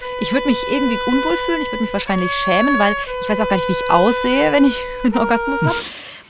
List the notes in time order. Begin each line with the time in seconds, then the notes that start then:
0.00 B4
2.06 C#5
3.06 B4
5.11 A#4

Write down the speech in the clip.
Ich würde mich irgendwie unwohl fühlen, ich würde mich wahrscheinlich schämen, weil ich weiß auch gar nicht, wie ich aussehe, wenn ich einen Orgasmus habe.